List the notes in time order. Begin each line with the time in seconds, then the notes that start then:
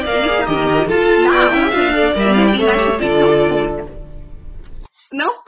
0.00 A#3 A#4 D5 F5
0.26 G#4
0.45 D#3 G4 A#4 D#5
0.87 F4 A4 A5
1.30 B3 D5 G5
1.50 C#4 E4 E5
1.70 D4 F4 F5
1.92 A4 D5
2.14 G3 A#4 E5
2.34 E4 F5
2.47 G5
2.57 A3 A4 C#5 E5
2.76 G4
2.99 D3 F4 A4 D5